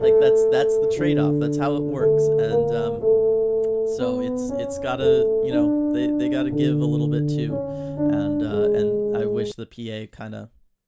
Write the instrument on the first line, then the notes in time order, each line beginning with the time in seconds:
tuba
0.00 A3
0.97 D3
1.98 A3
2.50 A#3
3.00 A3
3.99 B3
4.48 C#4
5.01 A3
5.50 D4
6.51 D3
7.49 C#4
7.97 D4
8.50 G#3